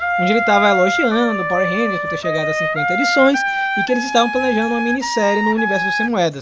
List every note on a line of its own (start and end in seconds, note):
0.00 1.11 F5
1.11 2.22 D5
2.23 2.75 D#5
2.75 3.31 F5
3.33 3.87 G5
3.87 4.98 G#5
5.00 5.56 A#5
5.56 6.08 G#5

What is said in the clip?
onde ele tava elogiando o Power Rangers por ter chegado a 50 edições e que eles estavam planejando uma minissérie no universo do Sem Moeda.